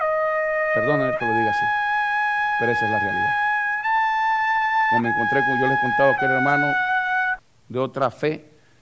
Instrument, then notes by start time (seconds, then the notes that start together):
trumpet
0.00 D#5
1.19 G#5
3.83 A5
5.03 G#5
6.18 F#5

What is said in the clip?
Perdóname que lo diga así, pero esa es la realidad. Como me encontré con, yo les he contado a aquel hermano de otra fe,